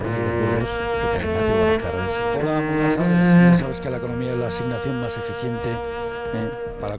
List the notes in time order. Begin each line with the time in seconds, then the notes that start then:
0.03 A#2
0.60 A#3
1.22 A3
1.80 A#3
2.41 D#3
2.98 F3
3.61 A#3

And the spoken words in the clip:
Rodríguez Burgos. ¿Qué tal, Ignacio? Buenas tardes. Hola, muy buenas tardes. Ya sabes que la economía es la asignación más eficiente ¿eh? para